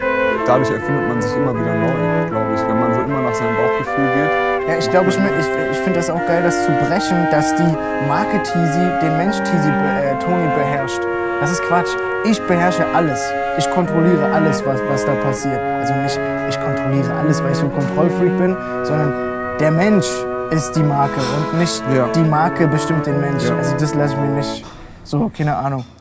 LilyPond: <<
  \new Staff \with { instrumentName = "flute" } { \time 4/4 \tempo 4 = 78 c''4 b'2 a'4 | e''4 f''4 e''2 | f''4 g''4 gis''4 f''4 | g''4 f''4 cis''2 |
dis''4 f''4 dis''4 c''4 | f''4 e''4 cis''4 ais'4 | dis''2. b'4 | cis''2 b'4 a'4 | }
  \new Staff \with { instrumentName = "trumpet" } { \time 4/4 b'8 a'4. gis'4 e'4 | c''4 d''4 c''2 | ais'2 gis'2 | ais'4 c''4 ais'2 |
gis'2 ais'4 gis'4~ | gis'2. fis'4~ | fis'2. e'4~ | e'4 a'4 gis'4 e'4 | }
  \new Staff \with { instrumentName = "horn" } { \time 4/4 c'8 e'8 f'8 b8 e'8 d'8 c'4 | a'4 g'2. | f'4 dis'2 cis'4~ | cis'4 c'4 f'4 fis'4 |
dis'4 cis'4 ais4 dis'4 | cis'1 | b1 | a4 e'4 d'16 cis'16 d'8 cis'4 | }
  \new Staff \with { instrumentName = "cello" } { \time 4/4 a4 d4 e4 a,4 | a4 b4 c'2 | d'4 dis'4 c'4 cis'4 | g4 a4 ais2 |
c'4 cis'4 g4 gis4 | cis2 e4 fis4 | b,2. gis4 | a4 cis8 d8 e4 a,4 | }
>>